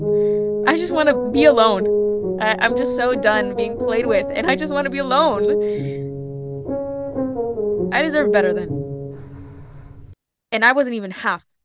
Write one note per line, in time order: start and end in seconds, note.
0.00 0.89 G#3
0.89 1.09 C#4
1.09 1.32 B3
1.34 1.77 A#3
1.77 2.22 G#3
2.22 2.67 F#3
2.67 3.12 B3
3.12 3.33 C#4
3.33 3.55 B3
3.55 3.77 A#3
3.79 4.01 B3
4.03 4.44 C#4
4.44 5.33 F#3
5.34 5.76 G#3
5.76 6.65 C#3
6.67 7.12 C#4
7.15 7.35 C4
7.35 7.55 A#3
7.55 7.77 G#3
7.78 8.18 F#3
8.18 8.62 G#3
8.69 9.13 C#3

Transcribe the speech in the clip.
i just want to be alone. I, i'm just so done being played with and i just want to be alone. I deserve better then and i wasn't even half